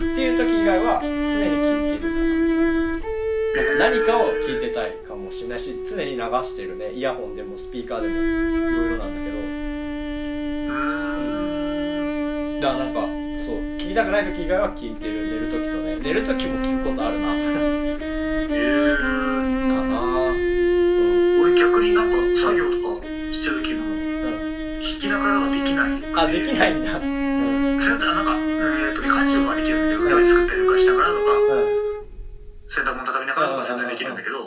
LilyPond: \new Staff \with { instrumentName = "viola" } { \time 4/4 \tempo 4 = 60 e'4 d'4 e'4 a'4~ | a'4 fis'2. | e'4 d'2.~ | d'2. dis'4 |
c'4 d'4 dis'8 d'8 c'4 | f'2. dis'4~ | dis'4 cis'4 dis'4 cis'4 | dis'4 cis'8 dis'8 f'8 fis'8 gis'4 | }